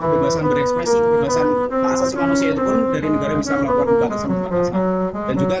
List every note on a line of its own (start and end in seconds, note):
0.00 0.40 E3
0.41 0.84 B3
0.85 1.26 A#3
1.26 1.69 B3
1.69 2.12 C4
2.14 2.56 C#4
2.56 2.98 C4
3.01 3.44 G#3
3.44 3.65 C#4
3.66 3.85 B3
3.85 4.06 A#3
4.08 4.27 G#3
4.27 4.48 F#3
4.49 4.71 F3
4.72 5.12 F#3
5.12 5.34 G#3
5.35 5.56 F#3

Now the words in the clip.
kebebasan berekspresi, kebebasan hak asasi manusia itu pun dari negara bisa melakukan pembatasan-pembatasan. Dan juga